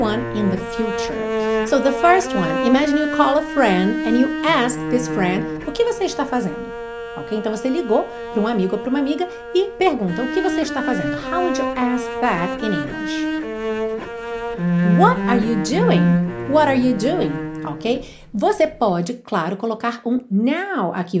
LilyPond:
\new Staff \with { instrumentName = "cello" } { \time 4/4 \tempo 4 = 107 ais,4 ais4 a4 ais4 | c'4 d'4 dis'2 | dis2 ais2~ | ais1~ |
ais2 dis'4 d'4 | c'4 ais4 c'8 d'8 dis'4 | a4 ais4 f4 g8 dis8 | f4 ais,4 dis2 | }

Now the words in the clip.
one in the future. So the first one, imagine you call a friend and you ask this friend, o que você está fazendo? Ok? Então você ligou para um amigo ou para uma amiga e pergunta, o que você está fazendo? How would you ask that in English? What are you doing? What are you doing? Ok? Você pode, claro, colocar um now aqui.